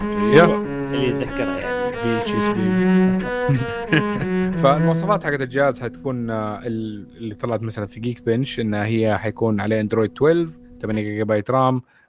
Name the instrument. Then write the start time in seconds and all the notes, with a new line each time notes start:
cello
0.00 G#3
0.64 C#3
1.29 C#4
1.62 B3
1.93 A#3
2.25 G#3
2.55 F#3
3.22 B3
3.55 A#3
3.87 G#3
4.20 F#3
4.53 E3
5.18 B3